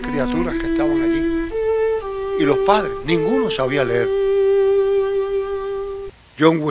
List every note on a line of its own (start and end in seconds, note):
0.00 0.50 B3
0.50 1.50 E4
1.50 2.01 A4
2.01 3.02 G4
3.07 3.57 A4
3.57 6.10 G4